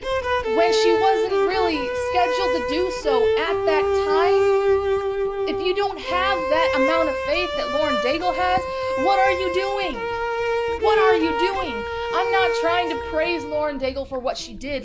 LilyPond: \new Staff \with { instrumentName = "violin" } { \time 4/4 \tempo 4 = 139 c''8 b'8 a'2 g'8 a'8 | b'2. a'4 | g'1~ | g'2 c''2~ |
c''4 d''2 c''4~ | c''2. ais'4~ | ais'4 a'4 ais'8. c''16 ais'4~ | ais'1 | }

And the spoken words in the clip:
when she wasn't really scheduled to do so at that time. If you don't have that amount of faith that Lauren Daigle has, what are you doing? What are you doing? I'm not trying to praise Lauren Daigle for what she did.